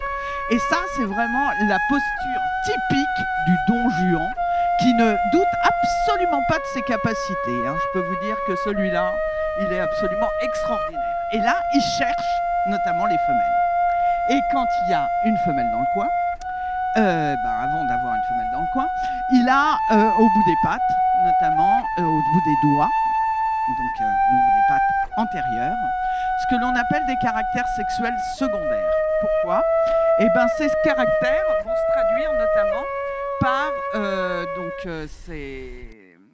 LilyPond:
\new Staff \with { instrumentName = "flute" } { \time 4/4 \tempo 4 = 55 cis''4 gis''4 fis''2 | f''2 cis''2 | dis''2 f''2~ | f''2. fis''4~ |
fis''2 a''4 fis''8. g''16 | a''2 g''4 fis''4~ | fis''2 dis''4 e''4 | dis''4 e''8 dis''8 cis''2 | }